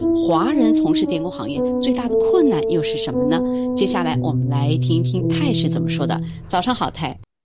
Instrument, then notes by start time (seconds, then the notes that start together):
tuba
0.00 E4
0.51 D#4
1.03 C#4
1.55 B3
2.08 A3
3.12 B3
4.13 B2
5.20 E3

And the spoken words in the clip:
华人从事电工行业最大的困难又是什么呢？接下来我们来听一听泰是怎么说的。早上好，泰。